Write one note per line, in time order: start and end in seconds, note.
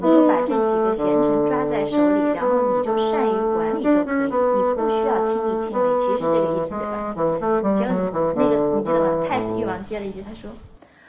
0.00 0.48 B3
0.48 0.96 A3
0.96 1.90 D3
1.90 2.37 D4
2.38 2.84 B3
2.84 3.79 A3
3.83 4.05 D4
4.05 4.29 C#4
4.29 4.75 B3
4.75 5.71 A3
5.72 6.19 B3
6.19 6.67 E3
6.70 7.15 G#3
7.15 7.39 E3
7.40 7.62 A3
7.62 7.86 G3
7.87 8.11 F#3
8.12 8.34 E3
8.34 8.82 D3
8.84 9.29 E3
9.29 9.77 A2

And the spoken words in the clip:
你就把这几个贤臣抓在手里，然后你就善于管理就可以，你不需要亲力亲为，其实是这个意思，对吧？结果你那个你记得吗？太子誉王接了一句，他说